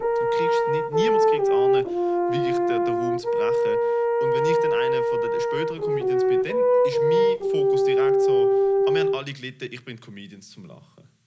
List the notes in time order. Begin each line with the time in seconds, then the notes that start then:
0.00 A#4
0.92 A4
1.38 G4
1.85 F4
3.23 A#4
5.78 G#4
6.00 F#4
6.48 B4
6.91 A#4
7.40 G4